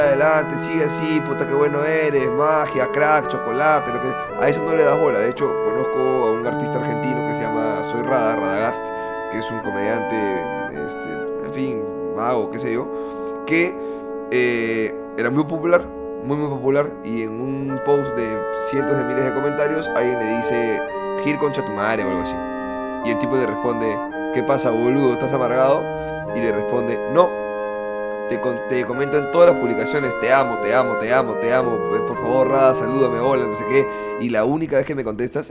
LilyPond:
<<
  \new Staff \with { instrumentName = "trumpet" } { \time 4/4 \tempo 4 = 56 b'2 cis''4 d''4 | e''4 cis''4 fis''4. g''8 | a''4 g''4 fis''8 e''4.~ | e''1~ |
e''4. fis''4 g''4 ais''8~ | ais''8 a''2 g''4.~ | g''8 gis''2~ gis''8 f''4~ | f''4 dis''8 cis''8 c''8 cis''8 c''4 | }
  \new Staff \with { instrumentName = "horn" } { \time 4/4 gis'2 a'2 | b'4 a'2.~ | a'4 b'4 a'2~ | a'1~ |
a'8 cis''4 d''2~ d''8~ | d''8 dis''4 d''4 ais'4.~ | ais'8 c''2~ c''8 gis'4 | cis''8 c''8 ais'8 gis'8 g'4 gis'4 | }
  \new Staff \with { instrumentName = "trombone" } { \time 4/4 e'2. fis'4 | b4 e'4 d'2 | e'4 d'4 cis'2~ | cis'1~ |
cis'8 a'2 d'4 g'8~ | g'4. f'4 dis'4.~ | dis'2. cis'8 dis'8 | f'4 ais4 dis'2 | }
  \new Staff \with { instrumentName = "tuba" } { \time 4/4 e2 a8 gis8 fis4 | gis4 a4 d4 d'4 | cis'4 b4 a2~ | a1~ |
a4. d'4 ais8 a8 g8~ | g8 c'4 d'4 dis'4 dis8~ | dis8 gis2~ gis8 cis'8 c'8 | ais8 gis8 g8 f8 dis4 gis4 | }
>>